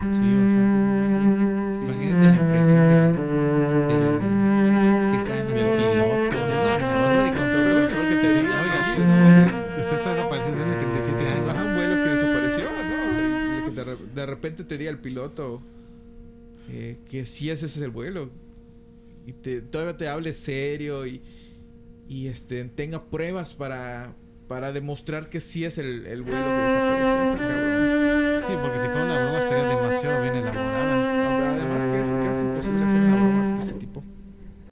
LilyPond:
\new Staff \with { instrumentName = "cello" } { \time 4/4 \tempo 4 = 57 g2 f16 e8. d4 | g4 a4 ais8 c'8 d'8 dis'8 | f'8 f8 ais4 ais,4 d'4 | dis'4 ais2.~ |
ais1~ | ais1~ | ais4 c'4 d'4 b4~ | b4 c'4 c4 g4 | }